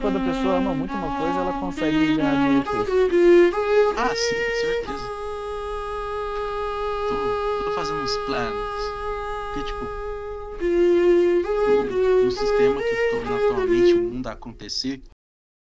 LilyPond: \new Staff \with { instrumentName = "viola" } { \time 4/4 \tempo 4 = 136 c'2 cis'2 | dis'4 cis'4 gis'8 fis'8 f'4 | gis'4 ais'2 gis'4~ | gis'1~ |
gis'1~ | gis'1 | f'2 gis'4 fis'4 | gis'4 ais'4 gis'8. fis'16 f'4 | }